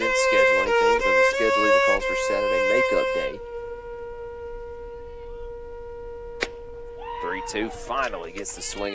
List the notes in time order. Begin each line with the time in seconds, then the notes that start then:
0.00 C5
0.65 A#4
0.99 C5
1.32 C#5
2.00 C5
3.33 A#4